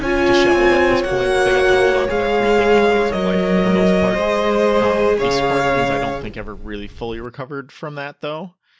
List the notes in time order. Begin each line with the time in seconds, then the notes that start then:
0.00 C#4 F4 C#5 G#5
0.51 C4
1.03 A#3 F#4 F#5
2.08 G#3 G#4 F5
3.10 F#3 A#4 D#5
4.13 G#3 G#4 C5
5.18 C#3 C#5 F5